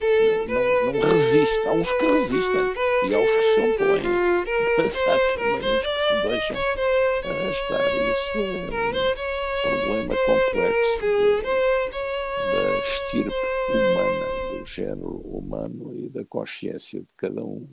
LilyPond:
\new Staff \with { instrumentName = "violin" } { \time 4/4 \tempo 4 = 131 a'4 b'4 a'2 | b'4 fis'4 b'8. a'4~ a'16~ | a'16 g'8 f'4 ais'4 c''4 ais'16~ | ais'16 c''8 d''4 dis''8 cis''8 c''4 cis''16~ |
cis''2. ais'8 c''8 | cis''2 c''4 ais'4 | gis'4 c''4 cis''2~ | cis''4 c''2. | }